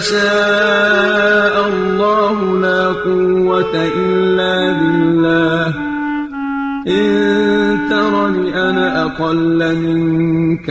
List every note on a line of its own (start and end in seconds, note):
0.00 0.56 G#4
0.56 0.85 A4
0.87 1.13 F#4
1.13 3.42 G#4
3.44 4.57 A4
4.57 5.13 D4
5.13 5.70 E4
5.72 6.28 D4
6.28 6.85 C#4
6.85 8.57 D4
8.58 9.15 C4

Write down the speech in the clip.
شاء الله لا قوة إلا بالله. إن ترني أنا أقل منك